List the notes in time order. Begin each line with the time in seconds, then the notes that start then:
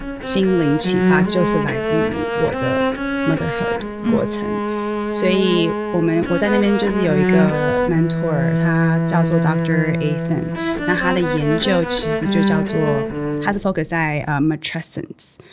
0.00 C#4
0.22 C4
0.44 A#3
0.84 F#3
1.25 G#3
1.70 A3
2.12 A#3
2.52 C4
2.95 C#4
3.37 A#3
3.80 G#3
6.25 C#4
6.44 B3
6.63 A#3
6.89 G#3
7.07 F#3
7.49 B3
7.92 E3
10.55 E4
10.78 D4
10.99 C4
11.20 B3
11.40 A3
11.63 C4
11.83 B3
12.01 A3
12.24 G3
12.68 A3
13.10 D3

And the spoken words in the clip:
心灵启发就是来自于我的 motherhood 过程。所以我们我在那边就是有一个 mentor，他叫做 Dr. Ethan，那他的研究其实就叫做，他是 focus 在呃 matrescence。